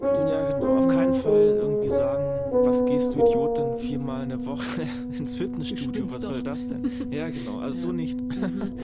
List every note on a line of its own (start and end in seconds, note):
0.01 0.61 C#4
0.61 1.24 C4
1.24 1.87 G#3
1.90 2.51 C#4
2.51 3.14 B3
3.18 3.81 A#3
3.81 8.82 B3